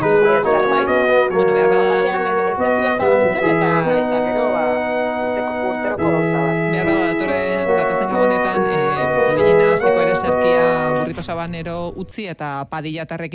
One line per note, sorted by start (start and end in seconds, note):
0.00 0.44 G#3
0.00 0.21 D#4
0.00 0.42 G#4
0.00 0.44 B4
0.23 0.43 E4
0.42 0.86 A#3
0.42 0.64 D#4
0.42 2.12 F#4
0.42 0.86 C#5
0.65 1.07 C#4
0.86 1.29 B3
0.86 1.29 D#5
1.08 1.29 B3
1.29 2.57 F#3
1.29 2.12 A#3
1.29 2.58 C#5
2.12 2.97 F#4
2.12 2.58 A#4
2.57 3.00 B3
2.57 7.24 B4
2.57 2.99 D#5
2.98 3.22 G3
2.98 3.41 B3
2.98 3.84 E5
3.23 3.42 F#3
3.41 3.83 E3
3.41 3.84 G#4
3.83 5.96 B3
3.83 5.97 D#4
3.83 5.98 F#5
5.97 6.82 E3
5.97 7.67 G#4
5.97 8.10 E5
6.84 7.25 E4
7.24 7.66 C#4
7.24 8.09 C#5
7.66 8.08 A#3
7.66 9.36 F#4
8.11 8.53 B3
8.11 8.53 B4
8.11 8.53 D#5
8.53 8.96 F#3
8.53 8.95 A#4
8.53 8.96 C#5
8.96 9.16 B3
8.96 9.81 B4
8.96 9.38 D#5
9.16 9.37 A#3
9.36 9.79 G#3
9.36 9.79 G#4
9.36 9.79 E5
9.79 10.22 A#3
9.79 11.09 F#4
9.79 10.21 C#5
9.79 10.22 F#5
10.21 11.10 B3
10.21 11.06 B4
10.21 11.11 D#5